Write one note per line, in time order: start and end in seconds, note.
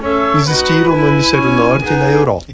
0.00 0.45 C#4
0.00 0.47 A4
0.00 0.45 C#5
0.00 0.46 E5
0.45 0.92 D#4
0.45 0.93 F#4
0.45 1.33 B4
0.45 0.89 F#5
0.89 1.35 E4
0.89 1.82 E4
0.89 2.24 G#5
1.33 1.80 C#4
1.33 1.78 C#5
1.81 2.26 B3
1.81 2.26 D#4
1.81 2.26 G#4